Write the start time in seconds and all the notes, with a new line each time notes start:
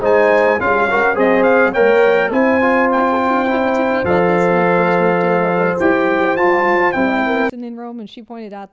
0.00 G#3 D#4 C5 G#5
0.59 C#4 F4 G#4 F5
0.90 F#4 A#4
1.14 C4 G#4 C5 D#5
1.42 F5
1.71 A#3 A#4 C#5 G5
2.30 C4 E4 C5 G#5
2.61 F4
2.91 G5
3.46 E4
4.03 F3 A4 F5
5.79 E4 G4 G5
6.36 F4 A5
6.92 C4 E4 G5
7.25 A#4